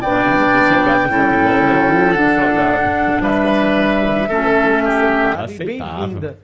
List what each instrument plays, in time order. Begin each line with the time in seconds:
0.00 bassoon B3, clarinet D4, oboe D5, flute G5
1.08 bassoon C#4, clarinet E4, oboe A4
2.13 clarinet D4, bassoon D4, flute F#5
3.21 bassoon G3, oboe B4, flute E5
4.28 bassoon A3, clarinet C#4, oboe A4
4.85 oboe G4